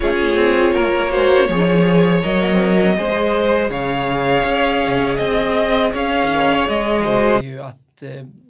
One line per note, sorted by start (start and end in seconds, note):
0.00 0.34 C#4
0.00 1.09 F4
0.00 0.73 G#4
0.00 2.21 C#5
0.34 0.71 C4
0.73 1.48 A#3
0.73 1.10 A#4
1.09 1.46 F#4
1.09 1.47 C5
1.47 2.22 F3
1.47 2.21 G#4
1.47 2.95 C#5
2.21 2.97 F#3
2.21 2.96 A#4
2.21 3.70 D#5
2.97 3.69 G#3
2.97 7.03 G#4
2.97 3.70 C5
3.69 4.43 C#3
3.69 5.18 C#5
3.69 5.16 F5
4.44 5.18 C#4
5.16 5.92 C4
5.16 5.90 D#5
5.16 5.92 D#5
5.92 6.68 C#4
5.92 7.03 C#5
5.92 6.68 F5
6.68 7.41 G#3
6.68 7.41 D#5
7.03 7.40 F#4
7.03 7.41 C5